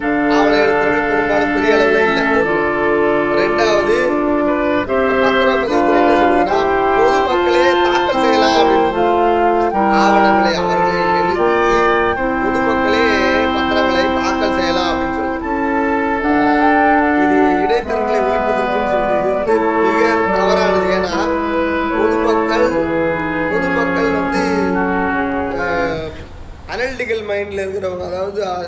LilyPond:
<<
  \new Staff \with { instrumentName = "flute" } { \time 4/4 \tempo 4 = 74 f''2 e''4 d''4~ | d''2 e''4 f''4 | g''4 a''4 g''4 f''4 | g''4 a''4 g''2~ |
g''2. a''4 | fis''8 g''8 fis''4 e''4 d''4 | cis''4 d''4 b'4 cis''4 | b'4 cis''4 a'4 gis'4 | }
  \new Staff \with { instrumentName = "oboe" } { \time 4/4 a'1~ | a'4. b'8 c''4 b'4 | c''1 | ais'4 a'4 d''4 c''4~ |
c''2. a'4~ | a'2 b'2 | a'2 b'4. a'8 | gis'2~ gis'8 fis'4 f'8 | }
  \new Staff \with { instrumentName = "clarinet" } { \time 4/4 d'2~ d'8 cis'8 f'4~ | f'2 g'4 f'4 | g'4 f'4 e'4 f'4 | e'4 f'2 e'4~ |
e'1 | d'2 b2 | e'4 fis'4 e'2~ | e'8 dis'8 cis'2. | }
  \new Staff \with { instrumentName = "bassoon" } { \time 4/4 d2 a4 d4~ | d4 d'4 c'4 d'4 | e'4 f'4 c'8 ais8 a4 | g4 f4 ais4 c'4~ |
c'2. cis'4 | d'2 gis2 | a4 fis4 gis4 a4 | e4 f4 fis4 cis4 | }
>>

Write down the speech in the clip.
ஆவண எழுத்தர்கள் பெரும்பாலும் பெரிய அளவில் இல்லை. ஒன்று ரெண்டாவது இப்போ பத்திரப்பதிவுத்துறை என்ன சொல்லுதுன்னா பொதுமக்களே தாக்கல் செய்யலாம் அப்படின்னு சொல்லுது. ஆவணங்களை அவர்களே எழுதி பொதுமக்களே பத்திரங்களை தாக்கல் செய்யலாம் அப்படின்னு சொல்லுது. இது இடைத்தரங்களை ஒழிப்பதற்குன்னு சொல்லுது. இது வந்து மிக தவறானது. ஏன்னா பொதுமக்கள் பொதுமக்கள் வந்து அனலிட்டிக்கல் மைண்டில் இருக்கிறவங்க அதாவது